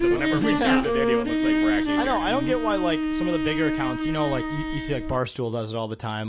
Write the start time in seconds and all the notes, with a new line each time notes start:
0.00 F4
0.19 D#4
0.43 D4
0.62 C4
0.84 A#3
1.25 D#4
1.85 D4
2.08 D#4